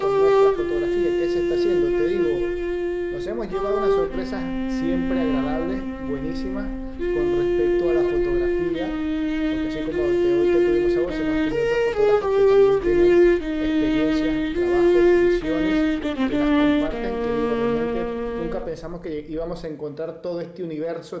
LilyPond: \new Staff \with { instrumentName = "viola" } { \time 4/4 \tempo 4 = 103 g'4 f'2.~ | f'2 g'4 c'4~ | c'1 | f'2. dis'4~ |
dis'4 f'2 dis'8. ais'16~ | ais'8 gis'8 g'4 f'4 dis'4~ | dis'4 f'4. dis'4 d'16 c'16 | d'4 ais2. | }